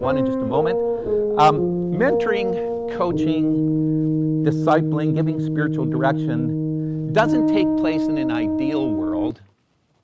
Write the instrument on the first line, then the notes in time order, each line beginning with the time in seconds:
tuba
0.01 C4
0.52 A#3
1.05 G#3
1.56 F3
2.05 A#3
3.10 D#3
7.21 D#4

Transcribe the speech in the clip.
1 in just a moment. Um, mentoring, coaching, discipling, giving spiritual direction doesn't take place in an ideal world,